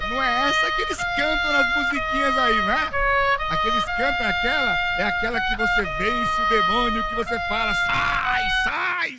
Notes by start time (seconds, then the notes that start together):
0.00 D#5
0.98 F5
1.94 D#5
2.91 C#5
3.38 D#5
3.86 F5
5.32 F#5
5.58 F5
5.83 D#5
7.26 F5
8.23 F#5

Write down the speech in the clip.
não é essa que eles cantam nas musiquinhas aí, não é? Aqueles cantam aquela, é aquela que você vence o demônio, que você fala, sai, sai,